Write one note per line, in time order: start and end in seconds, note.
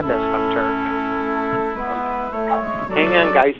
0.00 1.17 A2
0.00 1.75 C#4
0.00 2.86 E4
0.00 1.75 A4
1.18 1.74 A3
1.74 2.31 G#3
1.74 2.31 B3
1.74 2.32 B4
2.31 2.59 A3
2.31 2.88 A3
2.31 2.89 C#5
2.60 2.87 G#3
2.87 3.43 F#3
2.87 3.43 F#4
2.87 3.43 A4
2.87 3.43 D5